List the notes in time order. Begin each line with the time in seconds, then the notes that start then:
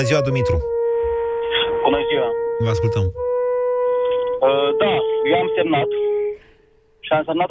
0.00 C#5
0.29 B4
0.60 A#4
3.14 B4
4.43 A4
5.72 G#4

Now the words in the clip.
ziua, Dumitru! Bună ziua! Vă ascultăm. Uh, da, eu am semnat și am semnat